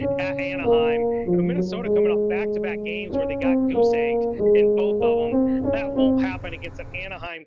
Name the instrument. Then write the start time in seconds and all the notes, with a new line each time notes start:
tuba
0.00 C#4
0.64 A#3
1.26 F3
1.56 F#3
1.84 G#3
3.12 C#4
3.42 C4
3.74 A#3
4.38 G#3
5.00 A#3
5.31 C4
5.63 C#4
5.96 C4